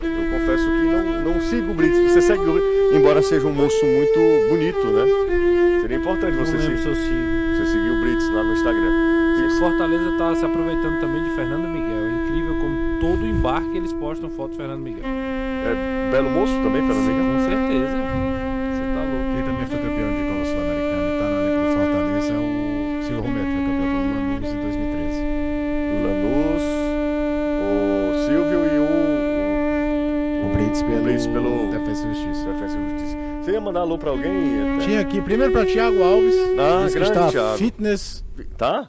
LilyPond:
\new Staff \with { instrumentName = "viola" } { \time 4/4 \tempo 4 = 51 e'4. f'8 g'4 a'4 | g'8 f'8 e'2.~ | e'1~ | e'8. c'2.~ c'16~ |
c'8. d'2. cis'16~ | cis'8. d'2.~ d'16~ | d'1~ | d'4 cis'4 fis'2 | }